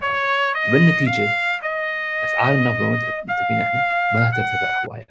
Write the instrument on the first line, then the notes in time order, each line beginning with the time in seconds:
trumpet
0.01 C#5
0.54 D#5
1.06 F5
1.62 D#5
3.28 F5
4.32 F#5